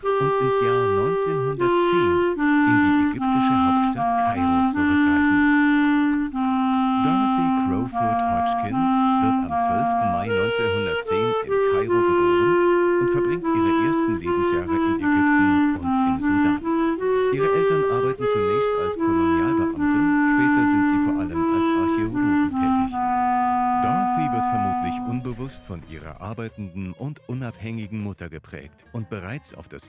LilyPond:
\new Staff \with { instrumentName = "clarinet" } { \time 4/4 \tempo 4 = 76 g'2 f'4 d'4 | c'4 ais8 c'8 d'2 | c'2 ais4 c'4 | ais4 ais'4 a'8 g'8 f'4~ |
f'4 e'4 f'8 e'8 d'4 | c'8 d'8 e'8 fis'8 g'4 gis'4 | e'4 d'2 e'4 | d'8 c'8 b2. | }